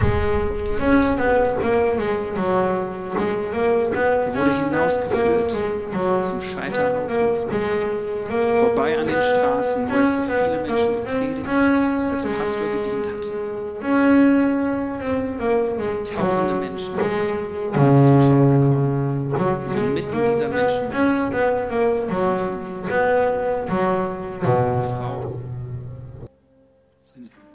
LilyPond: \new Staff \with { instrumentName = "double bass" } { \time 4/4 \tempo 4 = 76 gis4 cis'8 b8 ais8 gis8 fis4 | gis8 ais8 b8 cis'8 b8 ais8 gis8 fis8~ | fis8 b8 ais8 gis4 ais4 b8~ | b8 cis'8 b8 ais8 c'8 cis'4 gis8~ |
gis4. cis'4. c'8 ais8 | gis8 fis4 gis4 cis4.~ | cis8 fis8 gis8 ais8 b8 cis'8 b8 ais8 | fis4 b4 fis4 b,4 | }